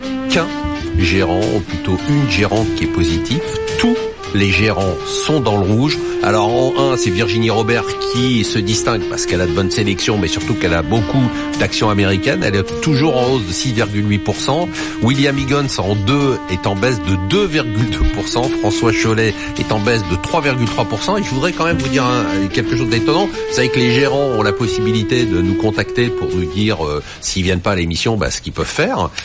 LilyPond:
\new Staff \with { instrumentName = "viola" } { \time 4/4 \tempo 4 = 72 c'8 d'8 e'4 d'4 e'4 | a'4 g'2 f'4~ | f'4 g'4 f'2 | dis'4 d'4 dis'4 ais4 |
dis'2. d'4~ | d'4 dis'4 e'4 d'4~ | d'2 c'8 d'8 e'4 | a'4 g'8 fis'8 e'4 fis'4 | }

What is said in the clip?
qu'un gérant, ou plutôt une gérante qui est positive. Tous les gérants sont dans le rouge. Alors en 1, c'est Virginie Robert qui se distingue parce qu'elle a de bonnes sélections, mais surtout qu'elle a beaucoup d'actions américaines. Elle est toujours en hausse de 6,8%. William Higgins en 2 est en baisse de 2,2%. François Cholet est en baisse de 3,3%. Et je voudrais quand même vous dire quelque chose d'étonnant. Vous savez que les gérants ont la possibilité de nous contacter pour nous dire euh, s'ils viennent pas à l'émission, bah, ce qu'ils peuvent faire.